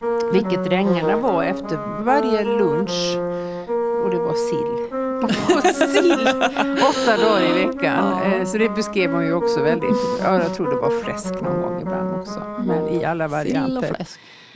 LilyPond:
\new Staff \with { instrumentName = "bassoon" } { \time 4/4 \tempo 4 = 147 ais4 fis4 f8 dis8 cis4 | gis4 a4 ais4 f4~ | f4 ais2. | c'4 gis4 cis'4 c'4 |
cis'4 c'8 ais8 c'4 cis'4 | fis4 gis4 cis'4 ais4 | b4 fis4 b8 ais8 gis8 fis8 | f4 fis4 gis4 dis4 | }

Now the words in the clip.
Vilket drängarna var efter varje lunch. Och det var sill. Åt sill åtta dagar i veckan. Eh, Så det beskrev hon ju också väldigt. Ja, jag tror det var fläsk någon gång ibland också. Men i alla Sill och varianter. fläsk.